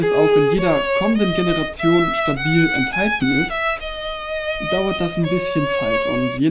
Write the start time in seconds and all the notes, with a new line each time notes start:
0.01 G#4
0.57 C#5
1.15 D#5
1.78 E5
2.36 F#5
2.92 G#5
3.20 F#5
3.49 E5
3.80 D#5
5.23 C#5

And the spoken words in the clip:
es auch in jeder kommenden Generation stabil enthalten ist, dauert das ein bisschen Zeit und je